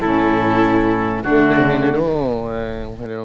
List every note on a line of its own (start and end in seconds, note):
0.00 1.24 A2
0.00 1.24 C#4
0.00 1.23 E4
0.00 1.22 A4
1.23 2.06 D3
1.23 2.06 A3
1.23 2.05 D4
1.23 2.04 F#4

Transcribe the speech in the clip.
este, este género es un género